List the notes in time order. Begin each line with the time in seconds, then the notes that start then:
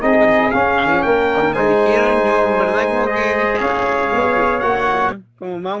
0.00 C4 D#4 G#4 D#5
0.51 C#4 F5
1.02 A#3 A#4 G5
1.53 G#3 D#4 C5 G#5
3.06 G#4 D#5
3.59 C#4 C#5 F5
4.12 B3
4.59 A#3 F#4 F#5